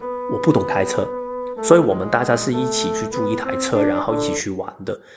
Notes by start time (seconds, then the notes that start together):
0.00 B3
1.56 A3
1.89 G#3
2.51 A3
3.11 B3
3.43 C4
3.72 D4
4.07 D3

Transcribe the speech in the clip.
我不懂开车，所以我们大家是一起去租一台车，然后一起去玩的。